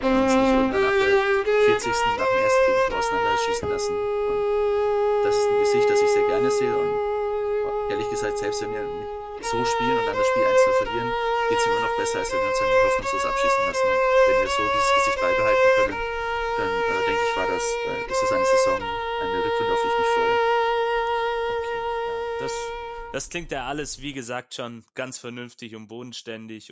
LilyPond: \new Staff \with { instrumentName = "violin" } { \time 4/4 \tempo 4 = 83 c'4 g'4 gis'8 ais'8 c''4 | ais'4 gis'2.~ | gis'1~ | gis'4 ais'4 c''4 ais'4~ |
ais'4 c''4 cis''4 c''4 | cis''4 c''4 ais'2~ | ais'4 c''4 ais'2~ | ais'1 | }